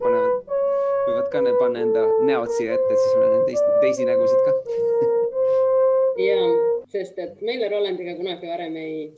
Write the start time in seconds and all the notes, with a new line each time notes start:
0.00 B4
0.47 C#5
1.31 B4
1.76 A4
2.45 A#4
2.68 C5
3.53 D5
3.96 C5
4.65 A#4
5.32 C5
6.15 A#4